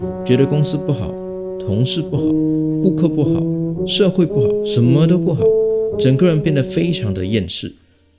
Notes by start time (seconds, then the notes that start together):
0.00 F#3
2.14 D#3
3.21 E3
3.76 F#3
4.29 G#3
4.82 E3
5.38 A3
5.92 G#3
6.43 F#3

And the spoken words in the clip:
觉得公司不好，同事不好，顾客不好。社会不好，什么都不好，整个人变得非常的厌世。